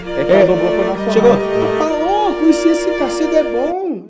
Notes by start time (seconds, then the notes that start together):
0.00 A#3 F4 A#4 D5
0.48 A3
0.94 G3 G4 D#5
1.41 A3
1.86 A#3 F4 D5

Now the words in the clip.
É que a Doblô foi nacional. Chegou, Foi. rapaz, ó, conheci esse cara, CD é bom.